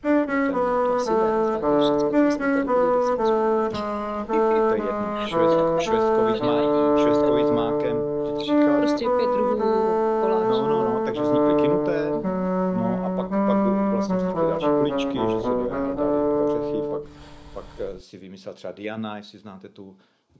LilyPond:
\new Staff \with { instrumentName = "bassoon" } { \time 4/4 \tempo 4 = 113 d'8 cis'8 b4 a4 d4 | d'8 cis'8 b4 a4 gis4 | a4 gis4 e4 a4 | d1 |
d'4 b4 a2~ | a4 d2 fis4~ | fis4 g4. fis8 e8 d8 | cis8 a,8 b,8 cis8 d2 | }